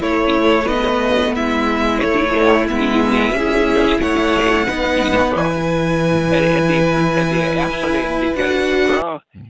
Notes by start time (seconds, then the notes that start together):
0.00 A3 E4 C#5
0.64 B3 B4 D#5
1.34 G#3 E4 E5
1.99 A3 C#5
2.67 G#3 B3 E5
3.31 C#4 G#4
3.38 E4
4.00 A3 C#5 F#5
4.66 B3 D#4 B4
5.35 E3 E4 G#5
7.68 E4
8.34 D4 F#4 F#5